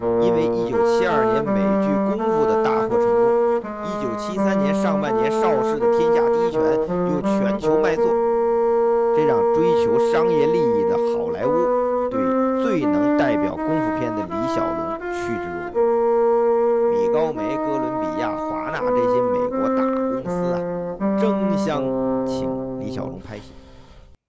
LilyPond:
\new Staff \with { instrumentName = "bassoon" } { \time 4/4 \tempo 4 = 83 ais,4 ais8 a8 g4 a4 | ais4 gis4 g4 a4 | ais4 dis8 f8 g8 dis8 ais4~ | ais2.~ ais8. b16~ |
b8. c'4 d'4 dis'4 e'16~ | e'8. f'4 ais2~ ais16 | dis'2 b4 c'4 | f4 g4 c2 | }